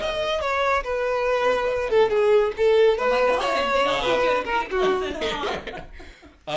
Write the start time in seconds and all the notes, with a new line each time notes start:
0.00 D#5
0.40 C#5
0.83 B4
1.89 A4
2.09 G#4
2.56 A4
2.97 B4
3.40 C#5
4.01 B4
4.44 A#4
4.71 F#4